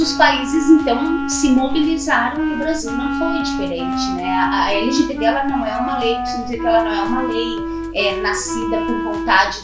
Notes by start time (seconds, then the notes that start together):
0.00 C#4
2.35 D#4
2.82 C#4
3.75 C4
4.19 C#4
4.69 E4
5.13 D4
5.42 C#4
5.65 B3
6.55 E4
7.95 F#4
8.44 E4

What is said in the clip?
os países então se mobilizaram e o Brasil não foi diferente, né? A, a LGPD ela não é uma lei, preciso dizer que ela não é uma lei é, nascida por vontade